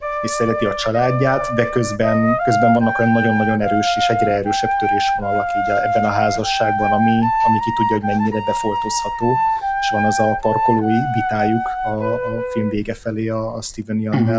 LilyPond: \new Staff \with { instrumentName = "flute" } { \time 4/4 \tempo 4 = 150 d''2~ d''16 dis''16 d''4.~ | d''4 dis''4 f''4 g''4~ | g''4 f''2 g''4~ | g''4 f''2. |
g''2 a''4 ais''4 | g''8 a''16 ais''2~ ais''16 a''4 | g''2 a''4 fis''4~ | fis''2 b'2 | }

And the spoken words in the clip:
és szereti a családját, de közben, közben vannak olyan nagyon-nagyon erős és egyre erősebb törésvonalak így ebben a házasságban, ami, ami ki tudja, hogy mennyire befoltozható, és van az a parkolói vitájuk a, a film vége felé a, a Steven Young-nel,